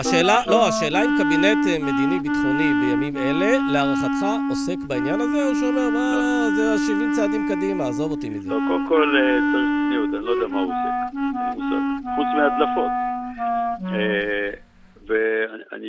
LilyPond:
\new Staff \with { instrumentName = "clarinet" } { \time 4/4 \tempo 4 = 135 c'8 b8 a4 d'2 | cis'4 d'2 cis'4~ | cis'2. d'4~ | d'1~ |
d'2. cis'4 | d'2. fis'8 cis'8 | b4 cis'8 b8 cis'4 b4~ | b2 ais4 fis4 | }